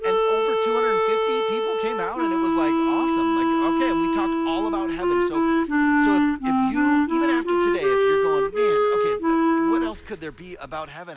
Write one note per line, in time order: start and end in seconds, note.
0.00 2.12 A4
2.16 4.98 E4
4.99 5.30 F4
5.30 5.65 E4
5.67 6.38 D4
6.39 6.72 C4
6.72 7.07 D4
7.07 7.42 E4
7.44 7.79 F4
7.79 8.50 G4
8.52 9.19 G#4
9.19 9.90 E4